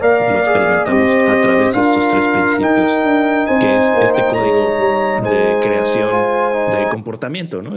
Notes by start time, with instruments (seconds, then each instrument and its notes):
0.00 tuba A#3, trombone A#4, horn D5, trumpet F5
0.46 trombone G#4
0.85 tuba C4, trombone G4, horn C5, trumpet D#5
1.72 tuba D4, trombone F4, horn A#4, trumpet F5
2.60 tuba D#4, trombone D#4, trumpet G5
3.03 tuba D4
3.46 tuba C4, horn C5, trumpet G#5
3.93 tuba A#3
4.14 trumpet G5
4.33 tuba G#3, horn C#5, trumpet A#5
4.78 tuba G3
5.21 tuba G#3, horn C5, trumpet G#5
6.10 trombone F4
6.52 trombone D#4